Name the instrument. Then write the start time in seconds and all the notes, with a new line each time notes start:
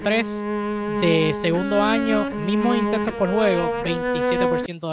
cello
0.00 G#3
1.56 C#4
2.31 G#3
3.08 A#3
3.86 B3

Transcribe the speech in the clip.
3, de segundo año, mismos intentos por juego, 27%